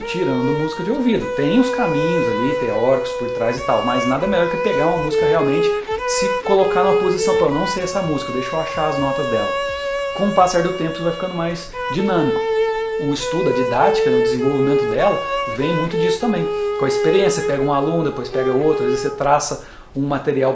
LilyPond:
\new Staff \with { instrumentName = "violin" } { \time 4/4 \tempo 4 = 100 ais'2 b'2~ | b'2 cis''4 b'4~ | b'8 a'8 gis'8. a'16 b'8. a'16 gis'4 | a'8 b'8 cis''2.~ |
cis''2.~ cis''8 b'8 | a'2 b'4 a'4 | gis'4 cis''4 b'8 a'8 gis'4~ | gis'2~ gis'8 g'8 gis'4 | }